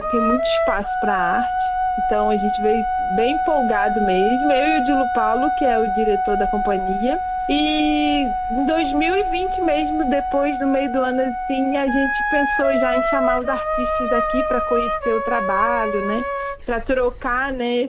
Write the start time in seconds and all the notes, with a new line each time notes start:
0.00 D#5
0.37 E5
0.81 F#5
11.85 G#5
12.61 E5
13.43 D#5
15.00 C#5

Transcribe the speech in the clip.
que tem muito espaço para arte. Então a gente veio bem empolgado mesmo. Eu e o Dilo Paulo, que é o diretor da companhia. E em 2020 mesmo, depois do meio do ano, assim, a gente pensou já em chamar os artistas daqui para conhecer o trabalho, né? Para trocar, né?